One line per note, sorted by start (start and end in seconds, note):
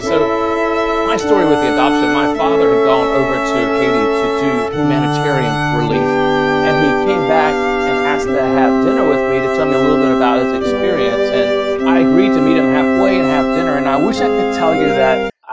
0.00 1.20 C#4
0.00 1.19 E4
0.00 5.88 A4
0.00 1.18 E5
1.19 2.34 D4
1.19 2.35 D4
1.19 2.34 F#5
2.34 4.69 A3
2.34 4.71 C#4
2.34 4.69 E5
4.71 5.88 D3
4.71 8.24 D4
4.71 5.89 F#5
5.88 8.24 B3
5.88 14.13 G4
5.88 7.06 G5
7.06 8.24 F5
8.25 10.61 C4
8.25 10.62 C4
8.25 10.60 E5
10.60 11.79 G3
10.60 11.78 B3
10.60 11.78 D5
11.78 14.13 C4
11.78 15.30 C4
11.78 14.14 E5
14.14 14.73 G#3
14.14 14.73 G#4
14.14 15.30 F5
14.73 15.30 G3
14.73 15.30 A#4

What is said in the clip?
So my story with the adoption, my father had gone over to Haiti to do humanitarian relief, um, and he came back and asked to have dinner with me to tell me a little bit about his experience. And I agreed to meet him halfway and have dinner. And I wish I could tell you that